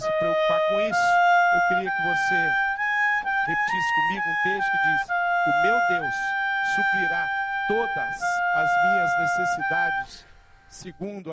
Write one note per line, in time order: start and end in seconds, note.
0.00 0.90 D#5
0.90 1.82 F5
1.84 2.77 G5
2.77 3.23 G#5
3.23 3.46 G5
3.46 3.68 G#5
3.68 4.14 A#5
4.15 4.58 G#5
4.58 5.04 G5
5.08 6.00 F5
6.00 8.19 G5
8.19 9.58 F5
9.58 10.04 G5